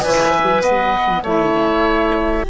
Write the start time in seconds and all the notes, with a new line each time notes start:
0.00 E3 B4 G#5
0.06 E5
0.60 B3 D#5 F#5
1.22 A3 E4 C#5 E5